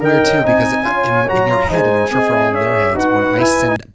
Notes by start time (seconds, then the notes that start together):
0.00 D#4 A#4 D#5 G5
0.23 C#4
0.43 C4 D#4 G#5
0.84 C#4 F4 C#5
1.27 F#3 F#4 A#5
1.49 F4
1.68 G#3 D#4 C5 G#5
2.10 C4 G#4 D#5
2.50 C#4 C#5 E5
2.94 D#4 F#4 B4 F#5
3.37 E4 G#5
3.68 D#4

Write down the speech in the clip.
weird too because uh, in in your head, and I'm sure for all of their heads, when I send